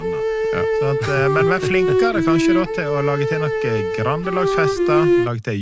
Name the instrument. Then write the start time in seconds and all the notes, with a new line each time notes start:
viola
0.00 A4
1.04 G4
1.58 F#4
2.12 E4
2.65 A4
4.23 G4
4.76 F4